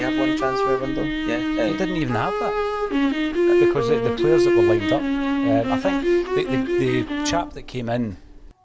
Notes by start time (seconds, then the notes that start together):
0.00 D#4
0.39 G4
0.81 D#4
2.09 G#4
2.91 C#4
3.11 D#4
3.34 F4
3.75 A#3
4.18 F4
4.79 D#4
4.98 C#4
5.63 C4
5.82 C#4
6.02 F4
6.26 F#4
6.45 C4
6.66 F4
6.85 D#4
7.07 D4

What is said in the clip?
have one transfer window? Yeah. He uh, didn't even have that. Because the players that were lined up. Um, I think the, the the chap that came in,